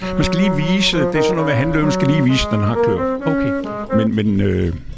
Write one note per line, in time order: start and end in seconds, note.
0.00 0.91 F#3
0.91 1.13 F3
1.13 1.35 D#3
1.36 1.81 C#3
1.81 2.26 F#3
2.27 2.73 G#3
2.73 2.96 A#3
2.96 3.19 C4
3.19 3.63 C#4
3.63 3.86 G#3
3.88 4.07 C4